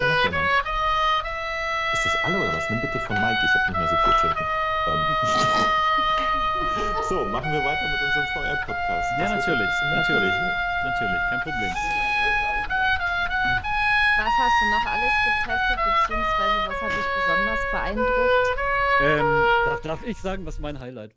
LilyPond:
\new Staff \with { instrumentName = "oboe" } { \time 4/4 \tempo 4 = 97 b'8 cis''8 dis''4 e''2~ | e''4 fis''4 e''4 dis''4~ | dis''1 | fis''2 f''2~ |
f''2~ f''8 fis''8 gis''4~ | gis''8 fis''8 f''8 fis''8 gis''4 ais''4 | gis''4 fis''8 e''8 dis''4 cis''4~ | cis''4 b'4 cis''4 ais'4 | }